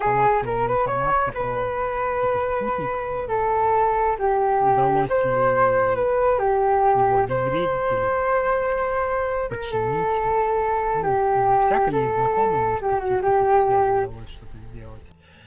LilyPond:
\new Staff \with { instrumentName = "flute" } { \time 4/4 \tempo 4 = 136 gis'4 ais'8 b'8 cis''4 b'4~ | b'2.~ b'8 a'8~ | a'4. g'2 c''8~ | c''4. b'4 g'4.~ |
g'8 c''2.~ c''8~ | c''4. ais'8 a'2~ | a'4 g'2 a'4~ | a'4 g'8 fis'8 g'2 | }